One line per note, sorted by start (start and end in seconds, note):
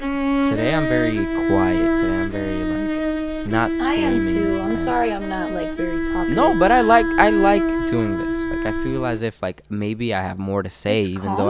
0.00 0.56 C#4
0.56 1.13 D#4
1.15 2.30 E4
2.32 3.47 D#4
3.50 5.19 E4
5.19 5.76 D#4
5.76 9.19 E4